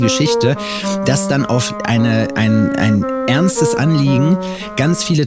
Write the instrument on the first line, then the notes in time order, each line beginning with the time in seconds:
bassoon
0.00 C4
0.24 A#3
0.54 G#3
0.81 G3
1.37 G#3
1.93 C#3
2.43 C#4
3.00 C4
3.55 A#3
3.79 G#3
4.04 F#3
4.59 G#3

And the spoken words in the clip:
Geschichte, dass dann auf eine, ein, ein ernstes Anliegen ganz viele